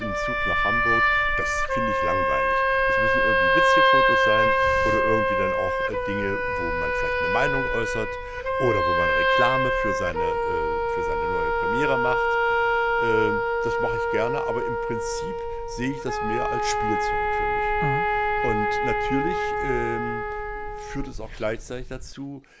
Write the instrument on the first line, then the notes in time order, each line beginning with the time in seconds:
oboe
0.00 D5
1.68 C5
5.92 B4
8.44 C5
10.14 A#4
16.05 G#4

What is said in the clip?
im Zug nach Hamburg. Das finde ich langweilig. Das müssen irgendwie witzige Fotos sein oder irgendwie dann auch äh, Dinge, wo man vielleicht eine Meinung äußert oder wo man Reklame für seine, äh, für seine neue Premiere macht. Äh, das mache ich gerne, aber im Prinzip sehe ich das mehr als Spielzeug für mich. Mhm. Und natürlich ähm, führt es auch gleichzeitig dazu,